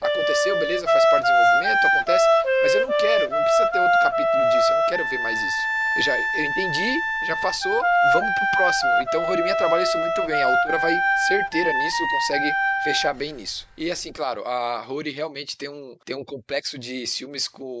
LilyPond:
\new Staff \with { instrumentName = "clarinet" } { \time 4/4 \tempo 4 = 146 d''2 e''4 f''4 | g''4 e''4 c''4 d''4 | e''4 f''4 e''2 | a''1~ |
a''2~ a''8 g''8 f''4 | g''4. f''8 e''2~ | e''4 f''4 g''2 | a''4 ais''4 g''2 | }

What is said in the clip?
Aconteceu, beleza, faz parte do desenvolvimento, acontece, mas eu não quero, não precisa ter outro capítulo disso, eu não quero ver mais isso. Eu já eu entendi, já passou, vamos pro próximo. Então o Horimiya trabalha isso muito bem, a autora vai certeira nisso, consegue fechar bem nisso. E assim, claro, a Rory realmente tem um, tem um complexo de ciúmes com